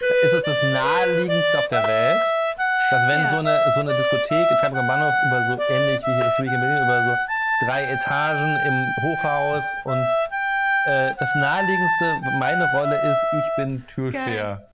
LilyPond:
\new Staff \with { instrumentName = "clarinet" } { \time 4/4 \tempo 4 = 140 b'4 d''4 b'4 d''4 | e''2 fis''2 | e''4 d''4 e''4 fis''4~ | fis''4 d''4 e''4 fis''4~ |
fis''4 a''4 g''2~ | g''2. e''4 | g''2 fis''4 a''4~ | a''8 g''8 fis''4 e''2 | }